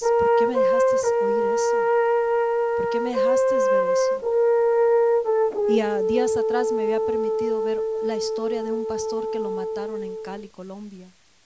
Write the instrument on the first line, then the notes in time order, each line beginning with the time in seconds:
horn
0.01 A#4
0.53 C5
1.03 A#4
3.13 C5
4.22 A#4
5.25 A4
5.55 G#4
5.80 A4